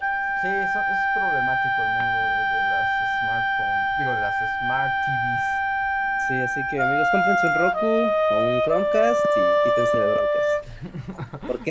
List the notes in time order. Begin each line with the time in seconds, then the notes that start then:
0.00 G5
6.77 F5
7.74 D#5
8.68 D5